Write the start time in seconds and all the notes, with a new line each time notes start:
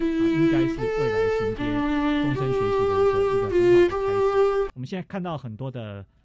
0.00 E4
0.78 A4
1.57 D4
2.35 G4
3.50 F4
3.90 G4